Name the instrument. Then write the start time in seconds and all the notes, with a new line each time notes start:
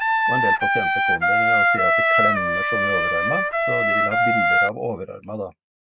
trumpet
0.00 A5
0.60 G5
1.20 F5
1.77 E5
2.34 D5
3.52 E5
4.10 F5